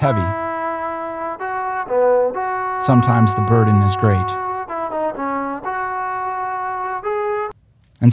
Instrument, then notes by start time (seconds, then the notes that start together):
trombone
0.01 E4
1.39 F#4
1.88 B3
2.34 F#4
4.68 E4
4.91 D#4
5.15 C#4
5.64 F#4
7.03 G#4